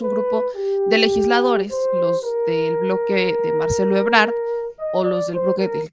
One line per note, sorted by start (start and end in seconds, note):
0.00 0.54 B4
0.54 1.66 G4
1.69 2.23 C5
2.23 4.75 A#4
4.78 5.04 D#5
5.04 5.32 D5
5.33 5.58 C5
5.58 5.86 A#4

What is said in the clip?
un grupo de legisladores, los del bloque de Marcelo Ebrard o los del bloque del